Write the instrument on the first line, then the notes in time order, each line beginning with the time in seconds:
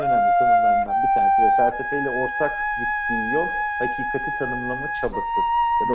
flute
0.00 F5
0.86 G5
1.70 G#5
5.11 A#5